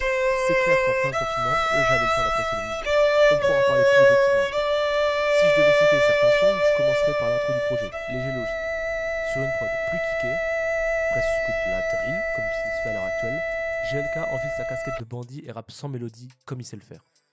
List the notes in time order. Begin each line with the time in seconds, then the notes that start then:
0.00 C5
1.12 E5
2.85 D5
3.41 C#5
4.52 D5
7.91 E5